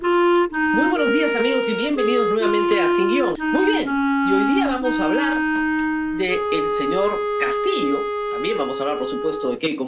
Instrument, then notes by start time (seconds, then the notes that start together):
clarinet
0.01 F4
0.49 D#4
0.94 A#4
1.94 G#4
2.39 F4
3.36 D#4
3.83 C#4
4.80 D#4
6.26 G#4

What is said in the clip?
Muy buenos días amigos y bienvenidos nuevamente a Sin Guión. Muy bien, y hoy día vamos a hablar del el señor Castillo, también vamos a hablar por supuesto de Keiko